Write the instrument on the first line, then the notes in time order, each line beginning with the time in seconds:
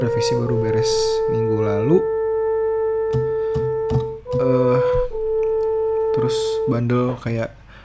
horn
0.00 A#4
0.45 A4
4.25 B4
5.10 A4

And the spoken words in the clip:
Revisi baru beres minggu lalu. Eh terus bandel kayak